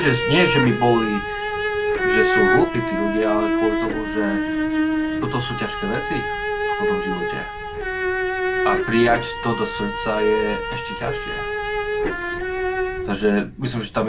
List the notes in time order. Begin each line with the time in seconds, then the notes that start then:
0.00 A#4
0.66 G#4
1.97 F#4
2.59 E4
3.92 D#4
5.22 G#4
7.81 F#4
8.80 F4
9.15 A#4
11.08 G#4
12.09 F4
12.41 F#4